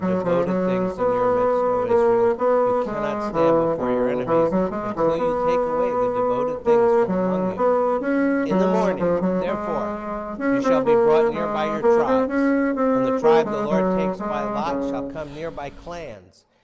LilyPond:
\new Staff \with { instrumentName = "bassoon" } { \time 4/4 \tempo 4 = 127 fis8 f8 fis4 b2 | ais4 b4 gis4 e4 | b,4 e8 fis8 gis8 e8 b4~ | b2 ais4 fis4 |
b4 cis'4 fis4 f8 fis8 | gis2 cis'8 c'8 ais4 | gis4 ais8 c'8 cis'4 c'4 | ais8 gis8 fis4 gis4 cis4 | }